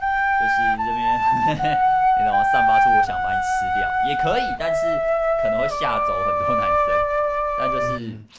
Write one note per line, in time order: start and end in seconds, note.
0.00 0.76 G5
0.77 1.53 A5
1.56 2.31 F#5
2.31 3.06 G5
3.06 4.57 F#5
4.58 5.70 E5
5.70 7.98 D5